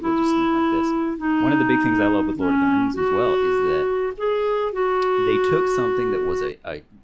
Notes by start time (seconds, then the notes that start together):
0.00 E4
1.17 D#4
2.36 C#4
2.94 F#4
4.17 G#4
4.72 F#4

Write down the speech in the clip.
we'll do something like this. One of the big things I love with Lord of the Rings as well is that they took something that was a, a,